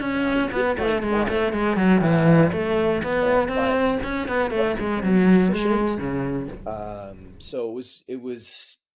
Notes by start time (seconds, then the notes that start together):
0.00 C#4
0.51 B3
0.78 A3
1.02 G#3
1.28 A3
1.52 G#3
1.76 F#3
2.01 E3
2.52 A3
3.03 B3
3.48 C4
4.03 C#4
4.27 B3
4.50 A3
4.79 G#3
5.03 F#3
5.52 G#3
5.97 C#3